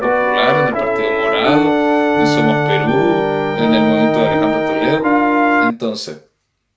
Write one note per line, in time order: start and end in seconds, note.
0.00 0.72 B3
0.00 0.72 F#4
0.00 0.71 B4
0.00 0.72 D5
0.72 1.44 C#4
0.72 1.43 E4
0.72 2.87 A4
0.72 1.44 E5
1.43 3.57 D4
1.43 2.15 D4
1.43 2.87 F#5
2.15 2.86 D3
2.87 3.58 G3
2.87 5.70 A#4
2.87 5.01 G5
3.58 4.30 D#3
3.58 5.01 D#4
4.31 5.02 D#4
5.02 5.70 D4
5.02 5.70 F4
5.02 5.70 F5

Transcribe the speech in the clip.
Popular, en el Partido Morado, en Somos Perú, en el movimiento de Alejandro Toledo. Entonces,